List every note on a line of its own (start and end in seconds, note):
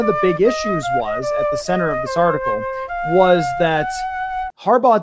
0.00 0.40 D5
0.43 0.82 D#5
0.82 1.03 F5
1.04 1.21 D#5
1.21 1.62 D5
1.65 2.06 D#5
2.06 2.87 C5
2.87 3.70 F5
3.72 4.50 F#5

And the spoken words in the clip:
of the big issues was at the center of this article was that Harbaugh